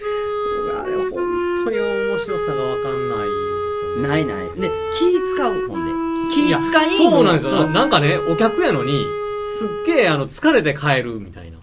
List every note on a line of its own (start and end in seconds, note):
0.00 0.81 G#4
0.81 1.10 F#4
1.13 1.70 F4
1.70 2.25 A#4
2.25 4.54 G#4
4.57 5.11 A4
5.11 5.68 F#4
5.71 7.39 E4
7.39 7.97 D#4
7.98 10.27 G#4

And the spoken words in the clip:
僕あれ本当に面白さが分かんないですよね。ないない。で、気使う、ほんで。気や使いのそうなんですよ。なんかねお客やのにすっげえあの疲れて帰るみたいな。